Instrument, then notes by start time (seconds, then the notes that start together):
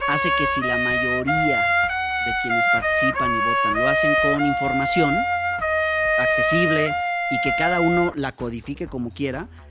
trumpet
0.00 C#5
0.61 D#5
1.26 F5
1.89 F#5
2.49 F5
2.81 D#5
3.14 C#5
3.74 D#5
4.38 F5
5.61 D#5
6.85 F5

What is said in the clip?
hace que si la mayoría de quienes participan y votan lo hacen con información accesible y que cada uno la codifique como quiera,